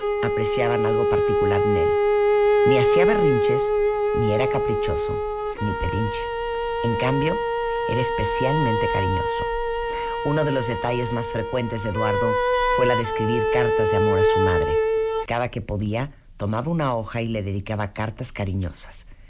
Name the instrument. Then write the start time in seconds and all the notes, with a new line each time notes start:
violin
0.00 G#4
5.56 A#4
11.94 B4
13.03 A4